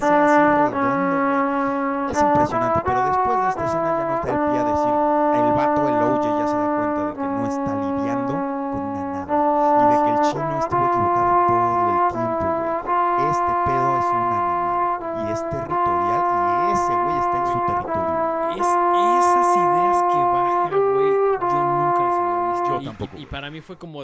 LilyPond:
\new Staff \with { instrumentName = "trombone" } { \time 4/4 \tempo 4 = 84 d'4 cis'2 d'8 e'8 | fis'4 e'4 d'2~ | d'2 cis'2~ | cis'4 d'4. e'8 f'4~ |
f'4 e'4 f'2~ | f'4 e'4 f'2~ | f'4 e'4 f'2~ | f'4 g'4 f'2 | }